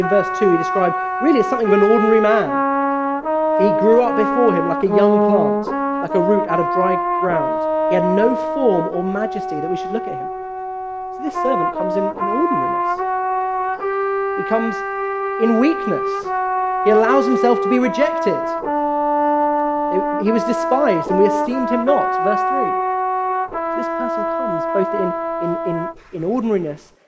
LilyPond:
\new Staff \with { instrumentName = "trombone" } { \time 4/4 \tempo 4 = 74 fis'2 gis'4 cis'4 | dis'4 cis'4 gis4 cis'8 dis'8 | f'4 dis'2 fis'4~ | fis'2 f'8 dis'8 f'4 |
fis'4 g'2. | fis'4 g'4 e'4 d'4~ | d'4 e'4 d'8 e'8 fis'4~ | fis'4 e'2. | }